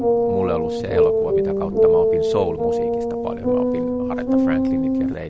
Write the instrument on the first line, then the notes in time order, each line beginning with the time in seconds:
tuba
0.00 A#3
0.90 A3
1.28 G3
1.74 A3
2.57 A#3
3.43 B3
4.26 C4